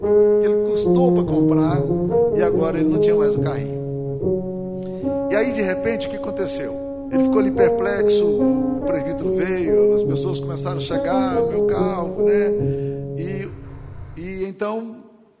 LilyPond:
\new Staff \with { instrumentName = "tuba" } { \time 4/4 \tempo 4 = 143 gis2 f4 dis4 | cis8 f8 ais8 gis8 fis8 dis8 gis4 | cis2 fis2 | cis'1~ |
cis'4 c'4 ais4 gis4 | c'4 cis'4 fis4 gis4 | cis2 cis'8 c'8 ais8 gis8 | fis4 gis4 cis2 | }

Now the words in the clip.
que ele custou para comprar, e agora ele não tinha mais o carrinho. E aí, de repente, o que aconteceu? Ele ficou ali perplexo, o presbítero veio, as pessoas começaram a chegar, meu carro, né? E, e então,